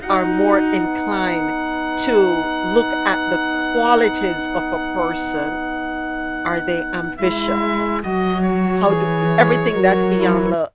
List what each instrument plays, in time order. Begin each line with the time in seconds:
0.00 cello D#4, saxophone D#4, horn F#4, oboe F#5
0.83 cello B3, horn B4
7.17 cello G#3, saxophone E4, oboe E5
8.01 cello F#3, saxophone F#4, oboe D#5
8.42 oboe C#5
8.84 cello E3, saxophone G#4
9.72 cello F#3, saxophone F#4, horn A#4
10.15 saxophone E4